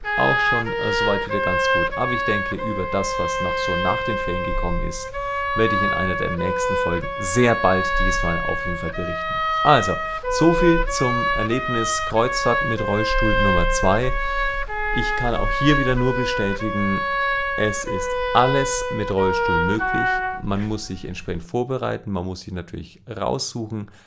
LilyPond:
\new Staff \with { instrumentName = "oboe" } { \time 4/4 \tempo 4 = 94 gis'4 ais'4 c''4 cis''4 | c''1 | cis''2 b'4 cis''4~ | cis''2 dis''2 |
b'4 cis''4 dis''4 cis''4 | c''2 cis''4 gis'4 | cis''4 b'4 cis''2 | b'2 ais'4 fis'4 | }